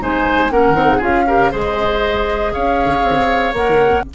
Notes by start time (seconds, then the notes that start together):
0.00 G#3 D#4 C5 G#5
0.50 A#3 C#4 A#4 F#5
0.74 C4 D#4
0.97 C#4 F4 G#4 F5
1.27 G4 A#4
1.51 G#3 G#4 C5 D#5
2.52 C#4 C#5 F5
3.03 C4
3.53 A#3 A#4 F#5